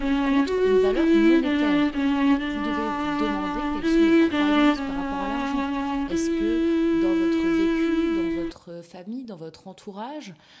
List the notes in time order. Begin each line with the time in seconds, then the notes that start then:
0.00 C#4
0.46 F#4
0.95 E4
1.43 D4
1.93 C#4
2.39 D4
3.82 E4
4.30 D4
4.76 C#4
6.10 E4